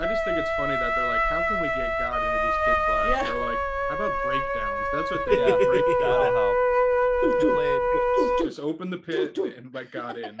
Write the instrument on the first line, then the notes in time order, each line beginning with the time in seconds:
flute
0.00 E5
2.11 D#5
3.17 C#5
5.26 B4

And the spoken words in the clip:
I just think it's funny that they're like, how can we get God into these kids' lives? Yeah. They're like, how about breakdowns? That's what they Yeah. Break That'll help. I played. Just open the pit and let God in.